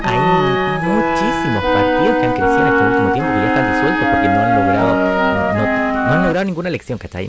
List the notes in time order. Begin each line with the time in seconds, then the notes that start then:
0.00 F#3 F#4 D#5 A5
0.41 G#5
0.80 E3 E4 B4
1.60 B3 D#4 F#5
2.38 A#3 C#4 F#4
3.17 C4 D#4 G#4
3.96 C#4 F5
4.38 C#4
4.75 F#3 A#4 D#5
5.15 C4
5.34 A#3
5.53 G#3 C4 G#4
5.94 F#4